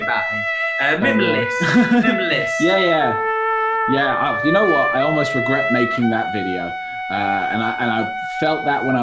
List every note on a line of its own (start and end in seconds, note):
0.00 0.99 E5
1.00 2.00 B4
2.02 2.99 E5
2.99 3.99 A4
4.00 4.99 D5
4.99 5.99 E5
6.00 9.00 F#5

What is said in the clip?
about it. Uh, Minimalist, oh, Minimalist. Yeah, yeah, yeah. I, you know what? I almost regret making that video, uh, and I and I felt that when I